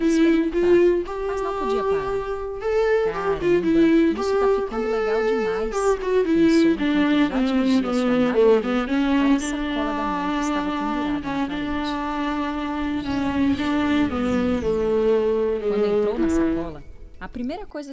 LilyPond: \new Staff \with { instrumentName = "viola" } { \time 4/4 \tempo 4 = 115 e'4 f'4 g'2~ | g'4 a'4 g'8 f'8 e'4 | g'4 a'2 g'8 fis'8 | e'4 d'4 c'4 b4 |
a8 b8 cis'4 d'2~ | d'4. cis'8 d'2~ | d'4 cis'4 d'4 b4 | a2 gis4 e4 | }